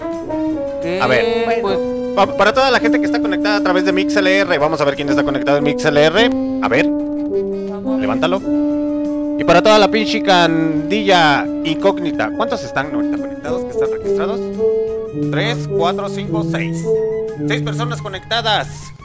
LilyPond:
\new Staff \with { instrumentName = "tuba" } { \time 4/4 \tempo 4 = 107 e'8 dis'8 cis'4 ais4 b4 | cis'4 d'2. | cis'4 d'4 b4 c'4 | d'4 g4 c'4 d'4~ |
d'1~ | d'2 cis'4 d'8 cis'8 | b8 a8 g4 a4 d4 | g4 e4 a4 d4 | }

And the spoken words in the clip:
¿Qué? A ver. Bueno. Pues, Pa- Para toda la gente que está conectada a través de MixLR, vamos a ver quién está conectado en MixLR. A ver, vamos a ver. levántalo. Y para toda la pinche candilla incógnita, ¿cuántos están ahorita conectados que están registrados? Tres, cuatro, cinco, seis. Seis personas conectadas.